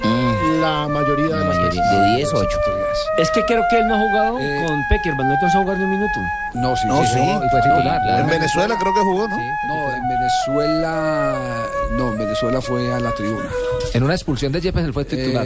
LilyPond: \new Staff \with { instrumentName = "flute" } { \time 4/4 \tempo 4 = 138 c''2 d''4 dis''4 | f''4 d''2 dis''4 | f''4 g''4 gis''2 | g''4 gis''2 fis''4~ |
fis''4 f''4 fis''4 gis''4 | ais''4 gis''2 fis''4 | e''4 dis''4 cis''2 | dis''4 cis''2 b'4 | }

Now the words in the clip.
Mm. La mayoría de la las mayoría, veces. De 10 8. Es que creo que él no ha jugado eh... con Peckerman, no alcanzó a jugar ni un minuto. No, sí, no, sí, sí. Fue titular. En Venezuela creo que jugó, ¿no? No, en Venezuela, no, en Venezuela fue a la tribuna. En una expulsión de Yepes él fue titular.